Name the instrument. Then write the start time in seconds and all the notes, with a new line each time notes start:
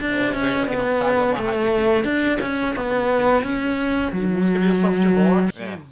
cello
0.00 D4
0.33 C#4
0.67 B3
1.37 A3
2.03 D4
2.40 C#4
2.76 B3
3.42 C#4
4.12 F#3